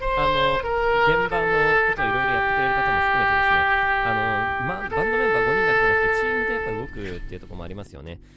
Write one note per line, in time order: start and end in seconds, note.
0.00 0.63 C5
0.63 1.28 A#4
1.30 1.95 A4
1.97 4.90 G4
4.90 6.86 A4